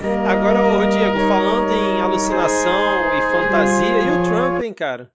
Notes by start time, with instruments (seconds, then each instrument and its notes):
0.00 double bass G3, saxophone A#3, oboe A#4, flute D#5
1.14 saxophone D#4, flute C#5
2.28 double bass G#3, oboe G#4, flute C5
3.46 double bass G3, saxophone F4
4.03 double bass F3, flute C#5